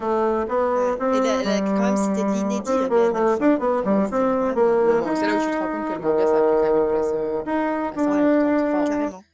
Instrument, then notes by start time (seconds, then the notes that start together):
bassoon
0.00 A3
0.48 B3
0.99 C4
1.43 G3
2.65 C4
2.89 A#3
3.12 A3
3.39 D4
3.59 B3
3.84 G3
4.10 C4
4.54 A#3
5.04 D#4
6.00 D#3
7.45 D#4
7.95 D4